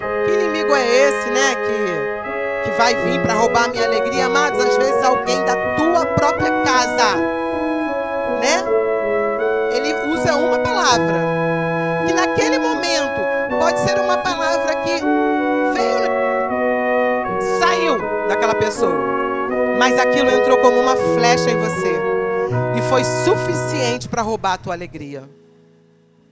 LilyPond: <<
  \new Staff \with { instrumentName = "trumpet" } { \time 4/4 \tempo 4 = 80 dis''2. e''4~ | e''4 fis''4. cis''8 dis''4 | e''8 fis''4 gis''2 e''8~ | e''8 fis''2 gis''4.~ |
gis''2 a''8 gis''4. | fis''4 e''4 dis''4 cis''4 | b'4 cis''4 dis''2 | cis''2 b'2 | }
  \new Staff \with { instrumentName = "horn" } { \time 4/4 c''2. cis''4~ | cis''8. b'16 cis''8 ais'8 b'8 cis''8 ais'8 b'8~ | b'2~ b'8 cis''4.~ | cis''4. b'2~ b'8~ |
b'4 cis''4 d''4 cis''4 | a'8 b'8 cis''4 b'4 ais'4 | gis'4 fis'2 gis'4~ | gis'4 fis'2. | }
  \new Staff \with { instrumentName = "trombone" } { \time 4/4 gis'1~ | gis'4 fis'2. | e'8 fis'8 dis'8 e'2~ e'8~ | e'4. dis'4 e'4.~ |
e'2 fis'4 e'4 | fis'2.~ fis'8 e'8 | dis'4 cis'4 b2~ | b4 ais4 dis'2 | }
  \new Staff \with { instrumentName = "tuba" } { \time 4/4 gis2. cis'4 | f8 b8 ais8 fis8 gis8 ais8 fis8 b8 | cis'8 dis'8 b8 e'8 dis'8 cis'8 b8 a8 | gis8 a4 b4 e4. |
e'8 dis'8 cis'4 b4 cis'4 | d'4 ais4 b4 fis4 | gis4 ais4 b4 gis4 | e4 fis4 b,2 | }
>>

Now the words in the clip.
Que inimigo é esse, né? Que, que vai vir para roubar a minha alegria. Amados, às vezes alguém da tua própria casa, né? Ele usa uma palavra, que naquele momento pode ser uma palavra que veio saiu daquela pessoa, mas aquilo entrou como uma flecha em você e foi suficiente para roubar a tua alegria.